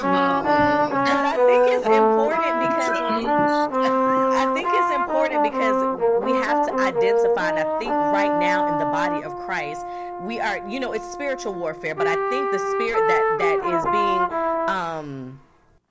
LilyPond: \new Staff \with { instrumentName = "trombone" } { \time 4/4 \tempo 4 = 130 cis'4 d'4 cis'4 b4 | a4 e'2 d'4 | c'2 f'4 dis'8 d'8 | c'4 ais8 c'8 d'8 c'8 ais4 |
dis'4 d'2. | f'1~ | f'2 g'2 | a'4 g'8 f'16 e'16 f'4 e'4 | }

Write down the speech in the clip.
Mm. but I think it's important because we, I think it's important because we have to identify, and I think right now in the body of Christ, we are, you know, it's spiritual warfare, but I think the spirit that that is being um